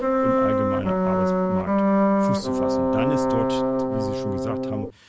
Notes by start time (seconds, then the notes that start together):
0.00 C4
0.84 F#3
1.65 G3
2.41 C3